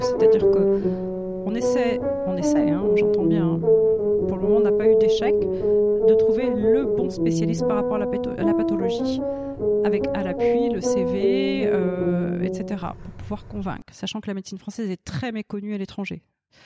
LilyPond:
\new Staff \with { instrumentName = "tuba" } { \time 4/4 \tempo 4 = 150 b8 a8 g4 fis2 | b4 cis'4 d'4 gis4 | e4 a4 gis8 fis8 gis4 | a4 gis8 fis8 gis4 a4 |
b8 a8 gis8 fis8 e4 b4~ | b4 e'4 ais8 c'8 cis'4 | gis4 cis'4 ais4 b4 | g4 gis8 fis8 f4 fis4 | }